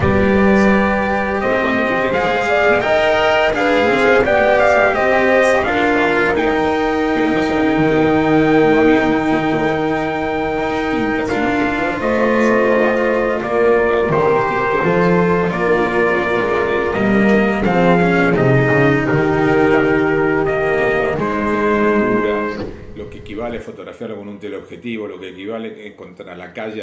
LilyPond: <<
  \new Staff \with { instrumentName = "trumpet" } { \time 4/4 \tempo 4 = 85 d''2 dis''4 f''4 | g''4 f''4 g''8 f''8 dis''4 | f''4 g''2.~ | g''1 |
f''4 dis''2 d''4 | c''2 d''2 | dis''4 f''4 dis''4 ais'4~ | ais'4 dis''4 c''2 | }
  \new Staff \with { instrumentName = "horn" } { \time 4/4 b'2 c''4. d''8 | dis''4 b'8 c''8 d''4 c''4 | ais'1~ | ais'1~ |
ais'4 c''2 ais'4~ | ais'4 a'4 ais'2~ | ais'4 gis'2 g'4~ | g'2 dis'2 | }
  \new Staff \with { instrumentName = "cello" } { \time 4/4 g'2. gis'4 | ais'4 gis'4 g'2 | f'4 dis'2.~ | dis'1 |
f'1 | g'4 f'2. | ais4 c'8 cis'8 dis'2~ | dis'4 ais4 gis2 | }
  \new Staff \with { instrumentName = "double bass" } { \time 4/4 g2 c'4 gis4 | dis'4 d'8 c'8 b4 c'4 | d'4 dis'2 dis4~ | dis2. dis'4 |
d'4 a2 ais4 | dis4 f4 ais4~ ais16 gis8. | g4 f4 c8 cis8 dis4~ | dis2 gis2 | }
>>